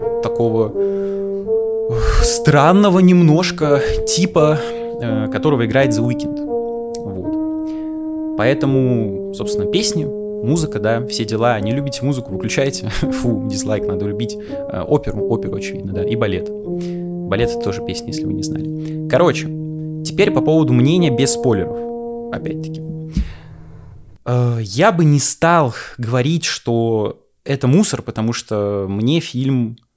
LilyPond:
\new Staff \with { instrumentName = "tuba" } { \time 4/4 \tempo 4 = 83 ais4 g4 a4 ais4 | f4 a4 ais4 c'4 | d'4 ais4 dis'2 | g4 gis2. |
cis'4 fis4 c'4 gis4 | cis'4 g4 gis4 f4 | ais4 dis2. | dis'4 ais2 dis4 | }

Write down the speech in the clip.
такого странного немножко типа, э, которого играет The Weeknd. Вот. Поэтому, собственно, песни, музыка, да, все дела. Не любите музыку, выключайте. Фу, дизлайк, надо любить. Э, оперу, оперу, очевидно, да, и балет. Балет— это тоже песня, если вы не знали. Короче, теперь по поводу мнения без спойлеров. Опять-таки. Э, я бы не стал говорить, что это мусор, потому что мне фильм